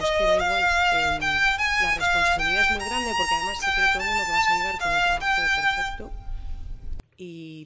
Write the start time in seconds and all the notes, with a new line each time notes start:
0.00 D#5
0.39 F5
1.21 G5
1.58 G#5
2.00 F5
2.38 G5
2.79 A#5
3.61 G5
3.99 A5
4.79 F5
5.20 G5